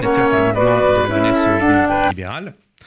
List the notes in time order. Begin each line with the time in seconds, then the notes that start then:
0.00 A#3 C#4 C#5 F#5
0.30 E5
0.53 B3 F#4 B4 D5
1.07 C#4 E4 E5
1.35 A4
1.59 D4 F#5
1.87 B4 G5